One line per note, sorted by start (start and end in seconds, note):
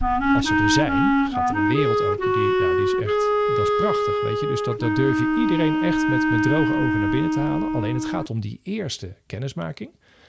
0.01 0.19 B3
0.19 0.41 C#4
0.43 0.85 D#4
0.85 1.29 C#4
1.31 1.52 B3
1.52 1.73 D#4
1.73 2.17 G#4
2.18 3.03 F#4
3.03 4.77 G#4
4.78 8.26 D#4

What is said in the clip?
Als ze er zijn, gaat er een wereld open. Die, nou, die is echt, dat is prachtig, weet je. Dus dat, dat durf je iedereen echt met, met droge ogen naar binnen te halen. Alleen het gaat om die eerste kennismaking.